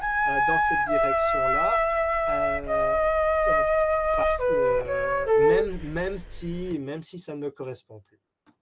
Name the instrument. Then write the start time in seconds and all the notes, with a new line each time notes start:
flute
0.00 G#5
0.86 E5
2.66 D#5
4.38 B4
4.86 C#5
5.26 A4